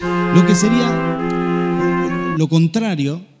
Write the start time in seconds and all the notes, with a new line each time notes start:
0.00 F3 F4 G#4 C5
0.58 E3 C4 G4
1.17 F3 F4 G#4
1.79 C5
2.08 C#5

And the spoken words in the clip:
Lo que sería lo contrario,